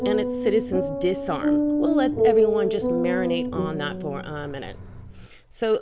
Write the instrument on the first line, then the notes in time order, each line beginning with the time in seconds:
tuba
0.00 B3
0.72 C#4
1.41 D4
2.16 A3
2.81 B3
3.55 F#3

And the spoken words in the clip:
and its citizens disarmed." We'll let everyone just marinate on that for a minute. So,